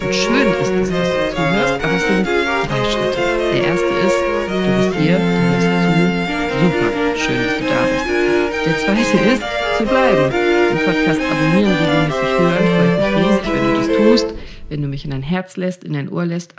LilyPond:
<<
  \new Staff \with { instrumentName = "violin" } { \time 4/4 \tempo 4 = 134 cis''2 dis''4 f''4 | fis''4 f''4 dis''4 f''8 dis''8 | cis''2 dis''4 f''4~ | f''1 |
g''4 gis''2 g''4 | gis''8 g''8 f''4 dis''4 f''4 | g''4 gis''4 g''8 f''8 e''4 | d''2 e''4 c''4 | }
  \new Staff \with { instrumentName = "violin" } { \time 4/4 ais'2 c''4 cis''8 c''8 | ais'4 gis'8 ais'8 c''2 | ais'2. a'4~ | a'2 ais'2~ |
ais'4 c''4 ais'2 | c''4 d''4 c''4 ais'4~ | ais'4 c''4 d''4 c''4~ | c''4 b'8 c''8 b'4 a'4 | }
  \new Staff \with { instrumentName = "viola" } { \time 4/4 fis'2. gis'4 | cis'8 dis'8 f'8 g'8 gis'8 fis'8 f'4~ | f'2 fis'4 c'4~ | c'2 d'8 dis'8 f'8 d'8 |
dis'2 f'4 dis'4~ | dis'4 ais'8 gis'8 g'4 f'4 | dis'2 d'4 g'4 | a'4 g'4 e'2 | }
  \new Staff \with { instrumentName = "cello" } { \time 4/4 fis8 gis8 ais8 fis8 f8 dis8 cis4 | ais8 c'8 cis'4 gis4 a4 | ais4. gis8 fis4 f4~ | f2 ais8 c'8 d'8 ais8 |
dis'8 d'8 c'4 d'4 dis'4 | gis4 ais4 c'4 d'4 | dis'4 c'4 b4 c'4 | f4 g4 gis4 a4 | }
>>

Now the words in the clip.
Und schön ist es, dass du zuhörst, aber es sind drei Schritte. Der erste ist, du bist hier, du hörst zu, super, schön, dass du da bist. Der zweite ist, zu bleiben. Den Podcast abonnieren, regelmäßig hören, freue ich mich riesig, wenn du das tust, wenn du mich in dein Herz lässt, in dein Ohr lässt.